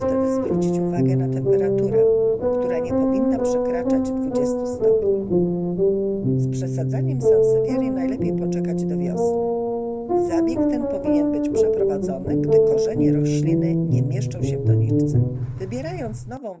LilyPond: \new Staff \with { instrumentName = "tuba" } { \time 4/4 \tempo 4 = 125 c'4 f4 c4 g4 | a4 b4 c'4 b4 | c'4 b4 a8 g8 f4 | g4 c2 a4 |
c'4 f2 ais4~ | ais4 f'8 e'8 d'8 cis'8 d'4 | a8 g8 fis8 d8 a4 d4 | e4 b,4 cis8 a,8 d8 b,8 | }